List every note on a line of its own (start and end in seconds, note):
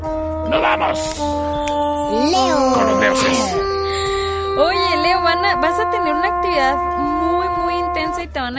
0.00 1.16 D#4
1.16 2.32 D4
2.32 3.49 C4
3.51 4.68 G4
4.70 8.22 F4